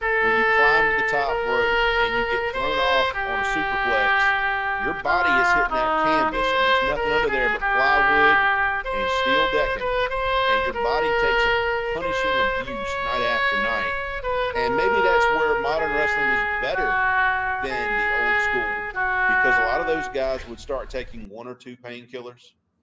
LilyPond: \new Staff \with { instrumentName = "oboe" } { \time 4/4 \tempo 4 = 95 a'2 ais'2 | c''4 g'2. | f'4 dis'4 c''4 ais'8 gis'8 | g'2 c''4. b'8 |
c''4 ais'2 c''4 | cis''2~ cis''8 b'8 ais'4~ | ais'4 gis'4. fis'4. | gis'2 fis'2 | }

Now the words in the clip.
when you climb to the top rope and you get thrown off on a superplex, your body is hitting that canvas, and there's nothing under there but plywood and steel decking, and your body takes a punishing abuse night after night. And maybe that's where modern wrestling is better than the old school because a lot of those guys would start taking one or two painkillers,